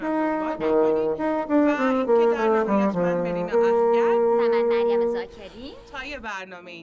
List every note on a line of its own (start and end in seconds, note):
0.00 0.58 D#4
0.58 1.16 D#3
1.17 1.46 D#4
1.48 1.76 D4
1.76 2.05 C4
2.05 2.35 A#3
2.36 2.65 A3
2.66 2.92 G3
2.92 3.50 F3
3.50 5.25 A#3